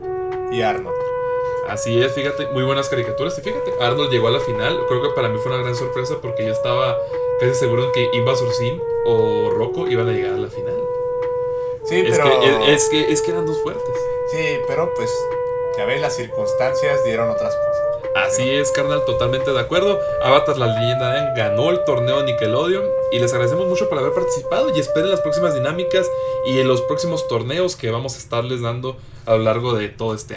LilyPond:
\new Staff \with { instrumentName = "horn" } { \time 4/4 \tempo 4 = 70 fis'4 b'4 cis''2 | b'2.~ b'16 cis''8.~ | cis''16 b'2 ais'4 fis'8.~ | fis'16 b'4. a'2~ a'16 |
b'2. c''4 | d''4 c''2 d''4 | e''4 d''4. c''4. | b'8 c''8 d''4 c''2 | }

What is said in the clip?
y Arnold. Así es, fíjate, muy buenas caricaturas. Y fíjate, Arnold llegó a la final. Creo que para mí fue una gran sorpresa porque yo estaba casi seguro en que Invasor Sim o Rocco iban a llegar a la final. Sí, Es, pero. que, es, es que, es que eran dos fuertes. Sí, pero pues. Ya ves, las circunstancias dieron otras cosas. Así es, carnal, totalmente de acuerdo. Avatar, la leyenda de Aang, ganó el torneo Nickelodeon y les agradecemos mucho por haber participado y esperen las próximas dinámicas y los próximos torneos que vamos a estarles dando a lo largo de todo este